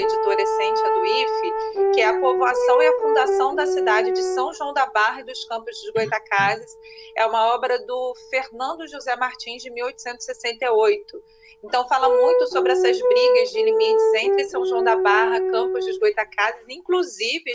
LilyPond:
\new Staff \with { instrumentName = "horn" } { \time 4/4 \tempo 4 = 120 a'2.~ a'8 g'8 | fis'4 b'4 a'8 g'8 fis'4~ | fis'4 a'2.~ | a'1~ |
a'1~ | a'1 | b'4 fis'4 b'4 a'4~ | a'8 g'8 fis'2. | }